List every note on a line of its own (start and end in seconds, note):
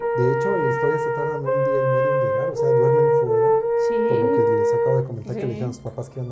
0.00 1.44 A#4
1.44 2.53 C5
2.55 3.26 A#4
3.26 3.61 A4
3.61 5.05 A#4